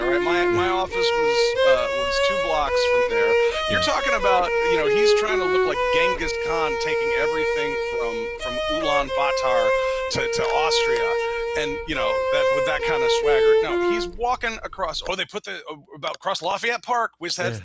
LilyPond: \new Staff \with { instrumentName = "violin" } { \time 4/4 \tempo 4 = 136 f'2 ais'4. c''8 | cis''2 b'4 ais'4 | dis''4 cis''8 b'8 ais'4 gis'4 | fis'4 b'4 ais'2~ |
ais'2. dis''4 | cis''8 c''2~ c''8 ais'4~ | ais'2. c''4~ | c''4 ais'4 a'4 f'4 | }